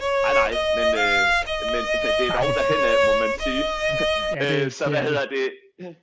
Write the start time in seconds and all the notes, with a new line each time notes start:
0.00 C#5
0.52 D#5
0.95 F5
1.46 D#5
2.41 C#5
3.39 D#5